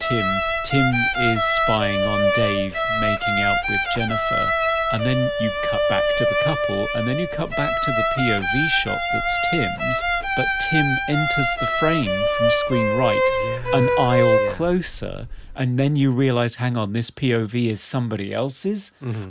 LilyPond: \new Staff \with { instrumentName = "violin" } { \time 4/4 \tempo 4 = 132 e''4. f''8 g''8 f''8 e''4 | d''2 e''4 f''4 | g''8 f''16 g''16 e''2 d''4~ | d''1~ |
d''8 e''4. f''8 g''4 f''8~ | f''4. e''8 f''8 g''4.~ | g''8 f''4 e''4 d''4. | c''2 b'4 c''4 | }